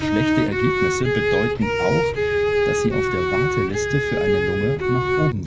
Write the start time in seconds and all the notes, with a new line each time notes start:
0.00 D#4
0.51 F#4
1.03 G#4
1.60 A#4
2.15 G#4
2.90 F#4
3.72 G#4
4.80 F#4